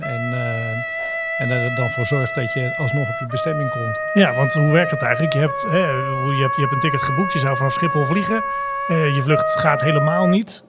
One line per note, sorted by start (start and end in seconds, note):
0.01 3.28 E5
3.29 5.45 D#5
5.45 9.27 C#5
9.28 10.37 D#5